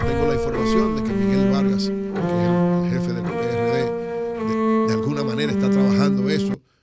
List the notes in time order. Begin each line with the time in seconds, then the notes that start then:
0.00 A#3
0.56 A3
1.08 G3
2.19 F3
3.30 A#3
4.38 A3
5.46 G3